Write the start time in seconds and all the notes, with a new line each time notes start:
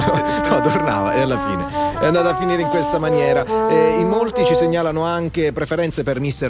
0.00 D4
1.31 C#4
1.71 D4
1.94 E4
2.16 F#4
2.59 D4
3.01 B3
3.45 A3
4.31 B3